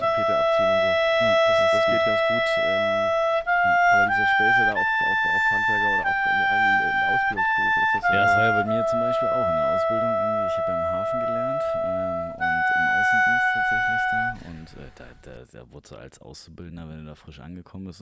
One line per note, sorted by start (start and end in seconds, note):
0.00 3.42 E5
3.45 4.08 F5
4.08 4.73 G5
4.73 6.03 A5
6.03 7.34 G5
7.35 8.00 A5
8.02 8.65 F5
8.65 12.39 E5
12.39 14.34 F#5